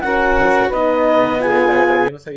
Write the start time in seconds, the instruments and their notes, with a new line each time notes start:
0.00 horn C#4, cello F#4, saxophone A#4, clarinet F#5
0.67 horn D#4, saxophone B4, clarinet D#5
0.73 cello B3
1.39 horn F4, saxophone G#4, clarinet G#5